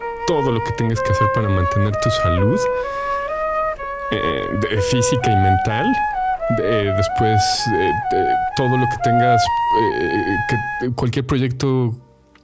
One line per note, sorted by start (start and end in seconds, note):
0.00 0.93 A#4
0.95 1.42 C5
1.42 1.89 C#5
1.90 2.37 D#5
2.37 2.82 B4
2.82 3.28 C#5
3.28 3.75 D#5
3.77 4.72 C#5
4.74 5.20 B4
5.20 5.67 F#5
5.68 6.13 G#5
6.13 6.37 F#5
6.38 6.59 E5
6.59 6.83 D#5
6.85 7.08 E5
7.08 7.55 F#5
7.57 8.02 G#5
8.02 8.50 F#5
8.50 8.97 G#5
8.99 9.45 F5
9.45 9.90 A#5
9.90 10.84 G#5